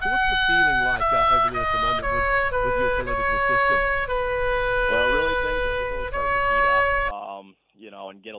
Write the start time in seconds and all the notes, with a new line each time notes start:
0.00 F#5
0.99 E5
1.53 D#5
2.02 C#5
2.51 B4
3.06 C#5
4.08 B4
6.12 C#5